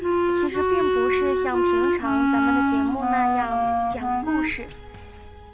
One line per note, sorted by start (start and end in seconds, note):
0.00 0.50 F4
0.51 1.50 F#4
1.50 1.99 F4
2.00 2.97 C#4
2.97 3.45 B3
3.45 3.95 A#3
3.98 4.22 B3
4.22 4.47 D#4